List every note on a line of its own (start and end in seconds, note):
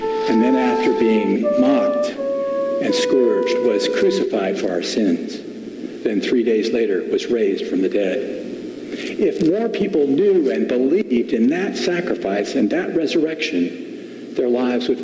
0.00 1.40 A4
1.42 2.14 D5
2.15 2.86 C#5
2.86 4.29 B4
4.29 12.84 A4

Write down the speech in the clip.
and then after being mocked and scourged was crucified for our sins. Then three days later was raised from the dead. If more people knew and believed in that sacrifice and that resurrection, their lives would